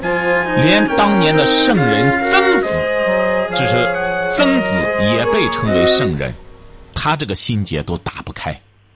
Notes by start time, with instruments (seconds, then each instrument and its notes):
0.00 bassoon F3, cello F4, horn C5, trumpet G#5
0.45 cello D#4
0.87 bassoon A#3, cello C#4, horn A#4, trumpet G5
1.31 bassoon C4, cello D#4
1.71 bassoon C#4, cello F4, horn G#4, trumpet F5
2.21 cello F#4, horn A#4
2.61 bassoon G#3, cello G#4, horn C5, trumpet D#5
3.05 bassoon F#3
3.48 bassoon F3, horn C#5, trumpet F5
3.94 trumpet F#5
4.37 bassoon F#3, cello A#4, trumpet D#5
4.80 bassoon G#3, cello G#4, horn C5
5.22 bassoon A#3, horn A#4, trumpet C#5
5.64 bassoon C4, cello F#4, horn D#5, trumpet D#5